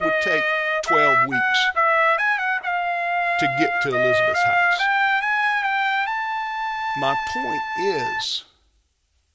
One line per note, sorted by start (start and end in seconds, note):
0.00 0.85 D#5
0.86 1.29 E5
1.30 1.74 F#5
1.75 2.18 E5
2.18 2.38 G#5
2.38 2.60 F#5
2.63 3.91 F5
3.91 4.34 D#5
4.34 4.77 F5
4.78 5.21 G5
5.21 5.63 G#5
5.63 6.06 G5
6.06 8.24 A5